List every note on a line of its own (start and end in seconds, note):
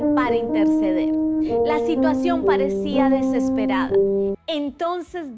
0.00 0.24 D4
0.26 0.48 A#3
0.48 1.45 D#4
1.49 1.95 A#3
1.95 2.41 C4
2.41 2.90 G3
2.92 3.89 C4
3.89 4.35 G3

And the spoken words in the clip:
para interceder. La situación parecía desesperada. Entonces